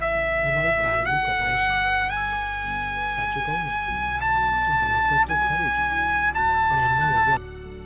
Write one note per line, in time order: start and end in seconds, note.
0.00 1.05 E5
1.05 2.10 F#5
2.10 4.20 G#5
4.20 5.25 A5
5.28 6.33 G#5
6.33 7.37 A5